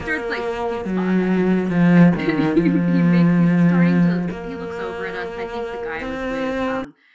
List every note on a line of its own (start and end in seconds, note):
0.00 0.85 A#3
0.85 1.69 F#3
1.69 2.12 F3
2.15 2.56 D#3
2.56 4.28 F3
4.31 6.00 A#3
6.00 6.85 C4